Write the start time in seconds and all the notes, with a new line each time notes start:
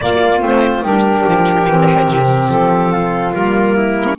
0.00 A#3 F4 D5
0.40 A3 C4 C5
0.82 G3 D4 G4 A#4
1.27 F3
1.66 E3 C4
2.07 C3
2.48 F3 A4
2.92 F4
3.33 G3 A#3 A#4
3.76 E4